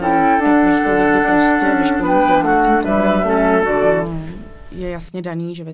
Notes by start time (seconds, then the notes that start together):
0.00 C#4 E4 A4 G5
0.38 D4 F#5
0.83 D3
1.21 D4
1.59 C#4
2.01 B3 B4 G5
2.41 A3 F#4 F#5
2.83 G3 B4 E5
3.22 A3 C#4 A4
3.62 D3 F#4 D5